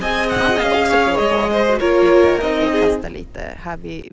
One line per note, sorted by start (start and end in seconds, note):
0.00 0.61 C4
0.00 1.68 G#4
0.00 0.89 D#5
0.00 0.28 G#5
0.28 0.58 F#5
0.58 1.19 C#4
0.58 1.17 F5
0.89 1.49 C#5
1.17 1.80 G#3
1.17 1.78 D#5
1.51 1.79 C5
1.69 1.79 F#4
1.79 2.42 A#3
1.79 2.40 F4
1.79 2.70 A#4
1.79 2.39 C#5
2.40 3.02 C4
2.40 3.02 D#4
2.40 3.01 D#5
2.71 3.01 G#4